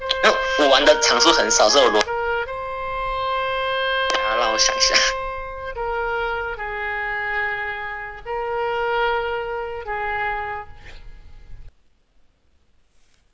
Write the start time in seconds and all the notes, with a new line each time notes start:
0.00 C5
0.82 A#4
1.67 G#4
2.05 A#4
2.46 C5
5.75 A#4
6.57 G#4
8.25 A#4
9.85 G#4